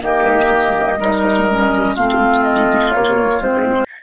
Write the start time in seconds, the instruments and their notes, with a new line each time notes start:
0.00 bassoon D#3, clarinet A#3, oboe G4, flute D#5
0.99 bassoon G3, clarinet D#4, oboe A#4
1.49 clarinet C#4
1.95 bassoon A3, clarinet C4, oboe F4, flute F5
2.43 flute D#5
2.92 clarinet A#3, bassoon A#3, flute C#5
3.40 bassoon G#3, clarinet C4, flute C5